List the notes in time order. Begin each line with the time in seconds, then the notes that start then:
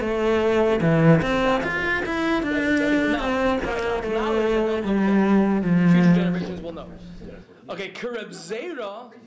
0.00 A3
0.81 E3
1.21 C4
1.63 F4
2.05 E4
2.42 D4
3.19 C4
3.64 A#3
4.03 A3
4.83 G3
5.61 F3